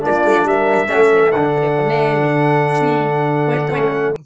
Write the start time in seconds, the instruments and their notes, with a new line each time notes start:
0.00 tuba A#3, trombone D4, horn F4, trumpet D5
0.23 tuba A3
0.44 tuba G3, horn A#4, trumpet E5
0.86 trombone C#4, horn A4
0.92 tuba A3
1.31 tuba D3, trombone D4, trumpet F#5
3.71 trombone C#4
3.77 tuba A3